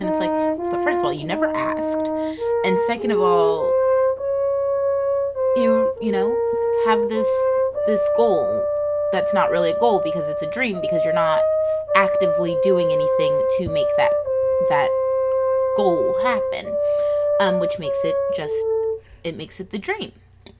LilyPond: \new Staff \with { instrumentName = "horn" } { \time 4/4 \tempo 4 = 101 dis'4 f'4 dis'2 | ais'4 gis'4 c''4 cis''4~ | cis''4 c''4 ais'2 | c''4 d''2.~ |
d''2 dis''2 | d''4 c''2 d''4 | c''1 | d''2 cis''4 a'4 | }